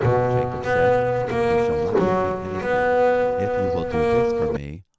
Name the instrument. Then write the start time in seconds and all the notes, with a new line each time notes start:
double bass
0.02 B2
0.63 B3
1.30 A#3
1.99 F#3
2.61 B3
3.90 A#3